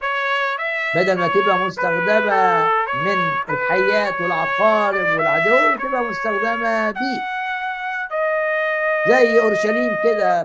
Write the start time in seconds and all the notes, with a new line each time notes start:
0.01 C#5
0.58 E5
1.16 C#5
1.77 B4
2.30 A4
2.86 C#5
3.48 B4
4.04 C#5
4.92 D5
5.18 E5
5.78 C#5
6.94 F#5
8.10 D#5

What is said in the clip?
بدل ما تبقى مستخدمة من الحياة والعقارب والعدو تبقى مستخدمة بيك. زي أورشليم كده